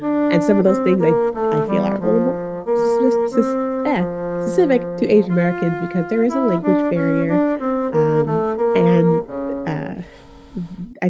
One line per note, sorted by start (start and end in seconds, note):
0.00 0.65 D4
0.65 0.98 C4
0.99 1.32 A#3
1.34 1.66 A3
1.66 1.99 G3
1.99 2.65 F3
2.65 3.30 A#3
3.30 3.95 C4
3.95 5.27 F3
5.28 6.27 F4
6.28 6.61 E4
6.61 6.94 D4
6.94 7.26 C#4
7.27 7.59 D4
7.59 7.92 C4
7.92 8.24 A#3
8.25 8.56 A3
8.56 9.22 A#3
9.27 9.93 C#3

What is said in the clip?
And some of those things I, I feel are a little more eh, specific to Asian Americans because there is a language barrier. Um, and uh, I